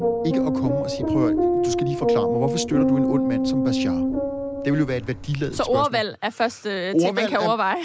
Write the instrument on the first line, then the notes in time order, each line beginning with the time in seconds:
tuba
0.00 A#3
0.30 C4
0.66 C#4
1.02 D#4
1.37 F4
2.00 A#3
2.73 C4
4.13 C#4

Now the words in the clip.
Ikke at komme og sige, prøv at, du skal lige forklare mig, hvorfor støtter du en ond mand som Bashar? Det vil jo være et værdiladet Så ordvalg er første øh, ting, man kan overveje.